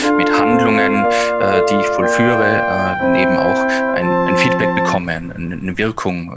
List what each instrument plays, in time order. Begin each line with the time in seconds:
0.00 tuba D4, trombone F4, horn A4, trumpet F5
0.50 tuba C4
1.00 tuba A#3, horn D5
1.50 tuba A3
1.99 tuba A#3, trumpet G5
2.98 tuba C4, trombone E4, horn C5
4.00 tuba F3, trombone C4, trumpet A5